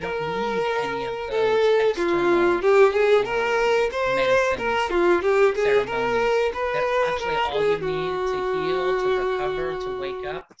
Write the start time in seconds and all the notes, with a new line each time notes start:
0.00 A#4
1.30 A4
1.96 F4
2.61 G4
2.93 G#4
3.24 A#4
3.91 C5
4.58 A#4
4.89 F4
5.22 G4
5.55 G#4
5.86 A#4
6.53 B4
7.19 A#4
7.52 G#4
7.81 F#4